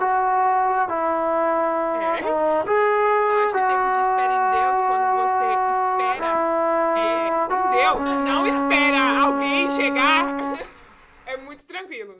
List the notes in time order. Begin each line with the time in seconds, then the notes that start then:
0.00 F#4
0.88 E4
2.21 D#4
2.66 G#4
3.53 F#4
6.18 E4
7.49 F#4
7.96 C#4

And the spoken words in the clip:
É. Não, acho que o tempo de espera em Deus, quando você espera é, em Deus, não espera alguém chegar, é muito tranquilo.